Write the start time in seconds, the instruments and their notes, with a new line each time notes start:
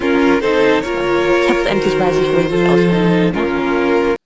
0.00 cello C#4, viola C#4, violin F4 A#4
0.40 cello C4, viola D#4, violin A4 C5
0.80 cello A#3, viola F4, violin A#4 C#5
1.63 cello D#3, viola F#4, violin C5
2.47 cello F3, viola F4, violin A4
2.91 viola D#4
3.32 cello A#3, viola C#4, violin F4 A#4